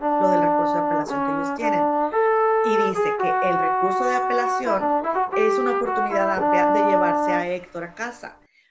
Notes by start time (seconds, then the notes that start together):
0.00 D4
1.08 C#4
1.60 D4
2.12 A4
2.94 G#4
3.19 F#4
4.64 E4
4.79 D4
5.03 E4
5.14 F#4
5.31 G4
5.85 F#4
6.10 E4
6.39 D4